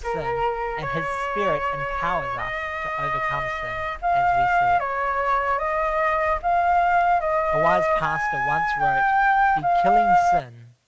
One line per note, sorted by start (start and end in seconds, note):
0.03 0.81 A#4
0.81 2.38 C#5
2.38 3.98 D#5
4.01 4.79 F5
4.79 5.59 C#5
5.59 6.39 D#5
6.42 7.20 F5
7.20 8.00 D#5
8.01 8.79 G#5
8.79 9.59 G5
9.61 10.40 F5